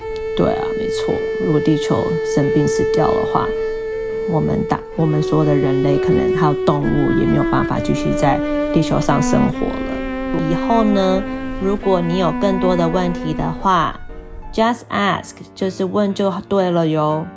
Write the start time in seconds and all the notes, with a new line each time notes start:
0.00 A4
4.98 F#4
6.81 E4
7.73 D4
9.08 B3
9.52 C4
11.81 B3